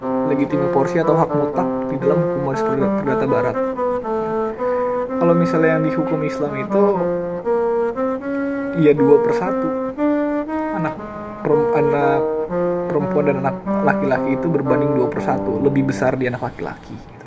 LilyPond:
\new Staff \with { instrumentName = "bassoon" } { \time 4/4 \tempo 4 = 119 c4 f4 e8 d8 c4 | f4 a8 g8 a8 b8 c'8 b8 | a4 b4 c'2~ | c'8. gis8 g8 f4 ais4 c'16~ |
c'16 cis'4. ais4 c'4 d'16~ | d'8. dis'4 gis4 ais4 dis16~ | dis8. f4 fis4~ fis16 g4 | c4 d4 g,2 | }